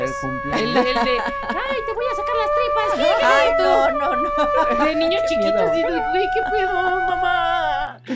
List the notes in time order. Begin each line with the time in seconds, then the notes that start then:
0.00 C#5
1.98 D5
2.96 E5
3.93 D5
4.91 E5
5.90 F#5